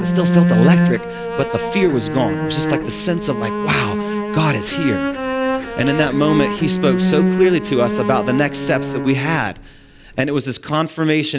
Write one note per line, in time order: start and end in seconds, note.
0.00 0.94 F3
0.95 1.89 A#3
1.90 2.81 D#3
2.81 4.69 G#3
4.70 5.14 C#4
5.14 5.61 C4
5.63 6.10 A#3
6.10 6.57 G#3
6.60 7.50 F#3
7.50 8.44 G#3
8.45 9.39 C#3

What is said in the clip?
It still felt electric, but the fear was gone. It was just like the sense of like, wow, God is here. And in that moment, he spoke so clearly to us about the next steps that we had. And it was this confirmation.